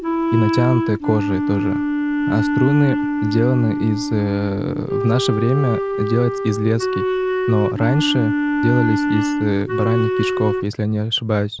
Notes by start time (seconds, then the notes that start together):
0.00 E4
0.99 D4
4.86 G4
6.77 F#4
7.75 D4
9.66 F#4